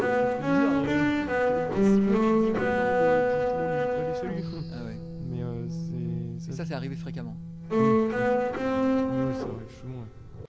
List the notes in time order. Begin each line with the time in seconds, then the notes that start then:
0.00 B3
0.41 C#4
0.86 D4
1.27 B3
1.73 G3
2.13 A3
2.57 B3
4.28 E3
7.70 A3
8.11 B3
8.55 C4